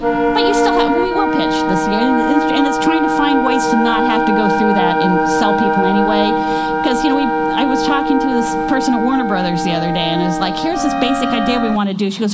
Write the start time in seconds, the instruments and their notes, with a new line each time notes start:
0.00 bassoon A#3, clarinet D4, oboe A#4, flute F5
1.08 bassoon D#4, clarinet D#4, flute G5
3.23 bassoon D#3
9.65 bassoon D#4
10.71 clarinet A#3, bassoon C#4, oboe D#5